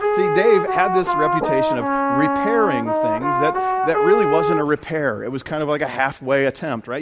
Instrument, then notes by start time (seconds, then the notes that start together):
trombone
0.00 G#4
0.67 F#4
1.06 F4
1.43 D#4
1.79 C#4
2.85 D#4
3.21 F4
3.54 F#4
3.93 G#4